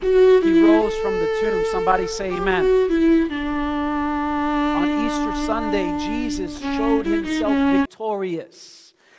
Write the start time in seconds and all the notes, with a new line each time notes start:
0.02 F#4
0.41 E4
0.81 A4
2.29 G4
2.50 F#4
2.89 E4
3.29 D4
6.60 C#4
7.05 E4
7.24 D#4
7.44 C#4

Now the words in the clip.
He rose from the tomb. Somebody say amen. On Easter Sunday, Jesus showed himself victorious.